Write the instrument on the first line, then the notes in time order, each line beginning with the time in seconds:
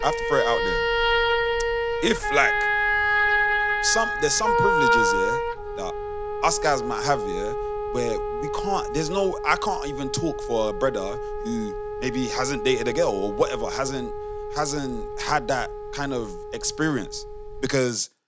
oboe
0.00 A#4
2.22 G#4
4.44 A#4
5.55 G#4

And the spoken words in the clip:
I have to throw it out there. If like some, there's some privileges, yeah, that us guys might have, yeah, where we can't. There's no. I can't even talk for a brother who maybe hasn't dated a girl or whatever, hasn't hasn't had that kind of experience because.